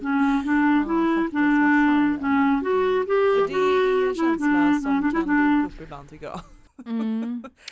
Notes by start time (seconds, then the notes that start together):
0.00 C#4
0.43 D4
0.85 E4
1.32 D4
2.18 C#4
2.61 F#4
3.06 G4
3.50 F#4
4.15 E4
4.37 D4
4.80 C#4
5.00 D4
5.12 E4
5.24 D4